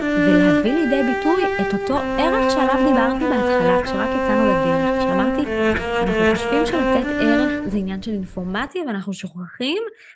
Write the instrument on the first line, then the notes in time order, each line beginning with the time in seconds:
cello
0.00 D4
0.64 G4
1.96 C4
3.20 B3
3.84 C4
5.45 A3
5.77 A#3
6.07 A3
6.35 A#3
6.72 C4
7.03 D4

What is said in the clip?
ולהביא לידי ביטוי את אותו ערך שעליו דיברתי בהתחלה, כשרק יצאנו לדרך, שאמרתי שאנחנו חושבים שלתת ערך זה עניין של אינפורמציה ואנחנו שוכחים